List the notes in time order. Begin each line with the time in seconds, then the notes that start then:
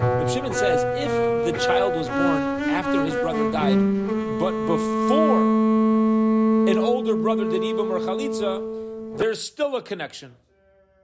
0.00 B2
0.52 B3
1.03 A#3
1.56 B3
2.08 C#4
2.58 D4
2.82 C#4
3.08 B3
3.32 A3
3.59 G3
4.07 A3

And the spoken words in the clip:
Reb Shimon says, if the child was born after his brother died, but before an older brother did Ibam or Chalitza, there's still a connection.